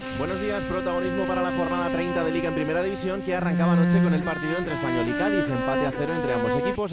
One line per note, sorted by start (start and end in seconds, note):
0.00 3.38 C4
3.38 4.23 F3
4.23 4.65 F4
4.67 5.07 E4
5.07 5.49 D4
5.49 5.91 C4
5.94 6.76 B3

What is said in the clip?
Buenos días, protagonismo para la jornada 30 de Liga en Primera División que arrancaba anoche con el partido entre Español y Cádiz, empate a cero entre ambos equipos.